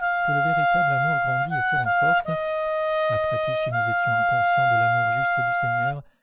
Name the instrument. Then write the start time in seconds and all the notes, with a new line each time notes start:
clarinet
0.00 F5
1.48 F#5
1.84 F5
2.24 D#5
3.71 F5